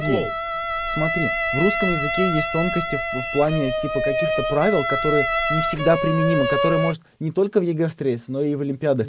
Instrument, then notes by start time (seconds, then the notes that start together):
violin
0.00 E5
3.48 D#5
4.60 E5
5.77 C#5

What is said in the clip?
прикол. Смотри, в русском языке есть тонкости в, в плане типа каких-то правил, которые не всегда применимы, которые может не только в ЕГЭ встретиться, но и в Олимпиадах.